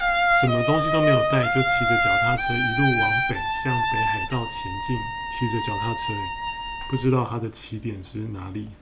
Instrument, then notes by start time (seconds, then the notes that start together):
violin
0.00 F5
0.47 D#5
1.42 F5
2.37 G5
3.34 A5
4.30 A#5